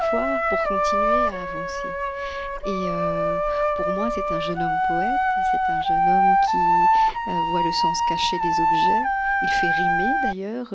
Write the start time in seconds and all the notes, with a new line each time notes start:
0.00 E5
0.65 D5
1.30 C#5
2.62 D5
4.54 F#5
5.84 G5
6.46 A5
7.13 A#5
8.40 A5
9.03 G5